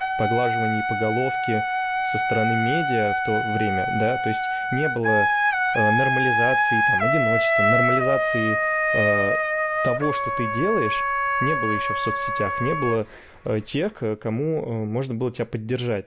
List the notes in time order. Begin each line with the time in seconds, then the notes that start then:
0.00 F#5
5.02 G#5
5.52 F#5
5.75 G#5
7.00 E5
8.00 D#5
10.00 C#5